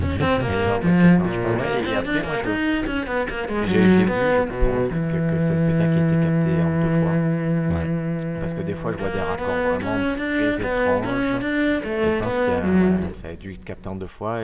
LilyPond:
\new Staff \with { instrumentName = "cello" } { \time 4/4 \tempo 4 = 147 cis'8 c'8 ais4 f4 ais,4 | ais8 c'8 d'8 ais8 dis'4 cis'8 b8 | ais8 gis8 fis4 b4 b,4 | e1~ |
e1~ | e2 ais4 b4 | cis'4 d'4 b4 cis'4 | d'4 a4 b4 fis4 | }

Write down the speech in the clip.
Les mimes en podcast, ça marche pas. Ouais, et après, moi, je j'ai j'ai vu, je pense, que, que c'est un spectacle qui a été capté en deux fois. Ouais. Parce que des fois, je vois des raccords vraiment très étranges. Et je pense qu'il y a, voilà, ça a dû être capté en deux fois.